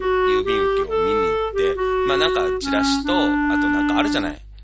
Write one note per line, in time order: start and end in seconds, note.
0.00 0.43 F#4
0.43 0.87 G4
0.87 1.53 A4
1.53 1.75 G4
1.75 2.61 F#4
2.61 3.02 C#4
3.02 4.33 D4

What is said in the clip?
郵便受けを見に行って、まあなんかチラシと、あとなんかあるじゃない。